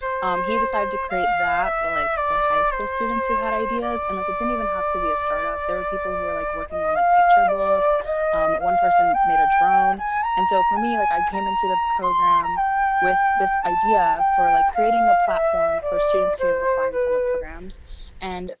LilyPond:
\new Staff \with { instrumentName = "flute" } { \time 4/4 \tempo 4 = 110 c''2 f''4 e''4 | d''4 c''2 d''4~ | d''1~ | d''16 dis''8 f''4 d''4 dis''4 f''16~ |
f''8. g''4. gis''8 ais''4 gis''16~ | gis''8. ais''4~ ais''16 c'''8. ais''16 g''4~ | g''4 a''4 g''4 f''4 | e''4 d''4 c''4 b'4 | }